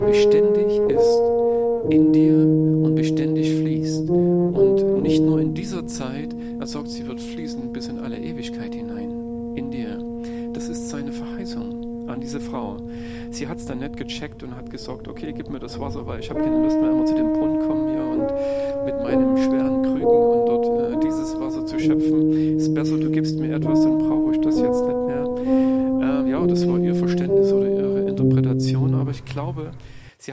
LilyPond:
\new Staff \with { instrumentName = "tuba" } { \time 4/4 \tempo 4 = 66 gis4 ais4 dis2~ | dis8 f8 g8 dis8 ais2~ | ais1~ | ais1~ |
ais2 dis'2 | cis'4 c'4 ais4 dis'4 | dis2 dis'4 b4 | c'4 f4 g4 c4 | }